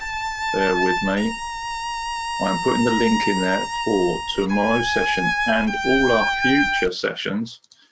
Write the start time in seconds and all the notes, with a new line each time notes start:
0.00 A5
1.16 A#5
4.49 G#5
5.67 G5